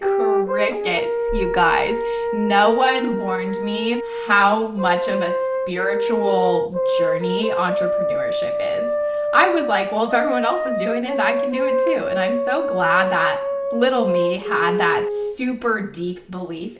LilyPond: \new Staff \with { instrumentName = "horn" } { \time 4/4 \tempo 4 = 125 g'4 c''8 gis'8 ais'2~ | ais'1~ | ais'2 c''2 | ais'2 c''4 ais'8 c''8 |
d''1~ | d''4 dis''2 cis''4 | c''4 cis''2.~ | cis''4 c''4 gis'2 | }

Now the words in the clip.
crickets, you guys. No one warned me how much of a spiritual journey entrepreneurship is. I was like, well, if everyone else is doing it, I can do it too. And I'm so glad that little me had that super deep belief